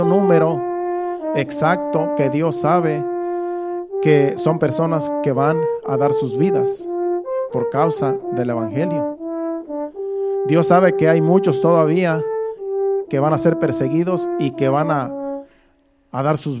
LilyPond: \new Staff \with { instrumentName = "horn" } { \time 4/4 \tempo 4 = 124 g'4 f'4. dis'8 d'4~ | d'4 f'2. | g'4 f'8 dis'8 d'4 ais'4 | a'4 g'4 f'4 c''8 ais'8 |
a'8 g'8 f'8 e'8 d'4 e'4 | d'8 g'2.~ g'8~ | g'4 a'4 g'4 e'4~ | e'4 f'4 e'8 d'8 cis'4 | }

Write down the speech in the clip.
un número exacto que Dios sabe que son personas que van a dar sus vidas por causa del Evangelio. Dios sabe que hay muchos todavía que van a ser perseguidos y que van a, a dar sus